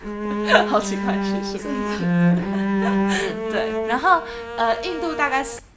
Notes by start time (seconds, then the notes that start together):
0.03 G#3
0.78 G3
1.61 G#3
1.99 F3
2.44 G3
3.17 A3
3.97 A#3